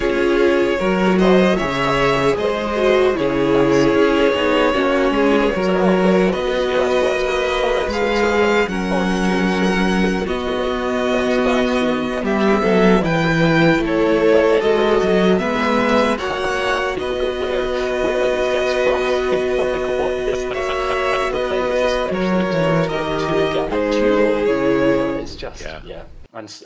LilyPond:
<<
  \new Staff \with { instrumentName = "violin" } { \time 4/4 \tempo 4 = 76 cis''4. dis''8 e''4 dis''4 | cis''1 | dis''2 f''4 fis''4~ | fis''4 dis''2~ dis''8 e''8~ |
e''8 g''4 cis''4 dis''4 e''8~ | e''8 fis''4 dis''2~ dis''8~ | dis''2 e''4 dis''4 | cis''4 dis''4 c''4 cis''4 | }
  \new Staff \with { instrumentName = "violin" } { \time 4/4 gis'4 ais'8 c''8 cis''4 c''4 | gis'2 fis'8 gis'8 ais'4 | b'2. ais'4~ | ais'4 fis'2~ fis'8 g'8 |
a'8 b'4 a'2 b'8~ | b'8 cis''4 b'2~ b'8~ | b'2 cis''4 b'4 | ais'2 gis'2 | }
  \new Staff \with { instrumentName = "viola" } { \time 4/4 f'4 fis'4 gis'4. fis'8 | e'4. dis'8 cis'4 fis'4~ | fis'2 gis'4 cis'4~ | cis'4 b2.~ |
b8 e'2 fis'4 b8~ | b8 fis'2.~ fis'8~ | fis'1~ | fis'4 g'4 dis'4 e'4 | }
  \new Staff \with { instrumentName = "cello" } { \time 4/4 cis'4 fis4 cis4 gis4 | cis4 cis'8 b8 ais8 gis8 fis4 | b4 ais4 gis4 fis4~ | fis4 b2~ b8 g8 |
fis8 e4 a4 gis8 fis8 gis8~ | gis8 ais4 b2~ b8~ | b2 ais4 b4 | fis8 e8 dis4 gis4 cis4 | }
>>